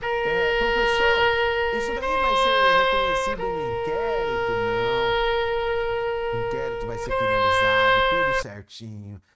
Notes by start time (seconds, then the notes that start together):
0.02 A#4
2.01 C5
3.38 A#4
7.09 C5